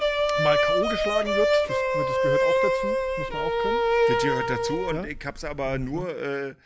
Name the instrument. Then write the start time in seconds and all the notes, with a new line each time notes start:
violin
0.00 D5
0.83 D#5
1.25 D5
1.67 C5
3.30 A#4